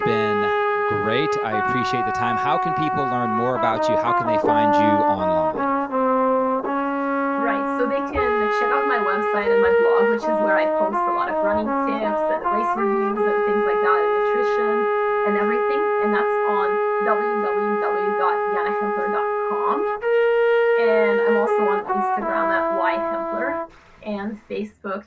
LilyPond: \new Staff \with { instrumentName = "trombone" } { \time 4/4 \tempo 4 = 81 gis'2 fis'2~ | fis'8. e'16 dis'8 f'16 dis'16 d'4 dis'8 cis'8 | c'4 cis'2 gis'4~ | gis'8. ais'4 dis'4 f'8 dis'8 cis'16~ |
cis'16 dis'8 f'8 g'8 gis'2~ gis'16~ | gis'1~ | gis'2. ais'4~ | ais'4 gis'8 fis'8 e'2 | }